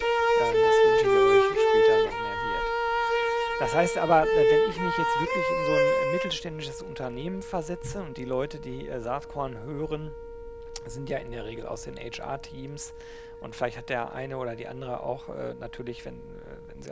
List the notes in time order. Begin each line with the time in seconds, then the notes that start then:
0.00 A#4
0.52 A4
1.03 G4
1.55 A4
2.11 A#4
4.19 A4
4.77 A#4
5.27 C5
6.32 A#4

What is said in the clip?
äh, das wünsche ich euch später noch mehr wird. Das heißt aber, äh, wenn ich mich jetzt wirklich in so ein mittelständisches Unternehmen versetze und die Leute, die Saatkorn hören, sind ja in der Regel aus den HR-Teams und vielleicht hat der eine oder die andere auch äh, natürlich, wenn, äh, wenn sie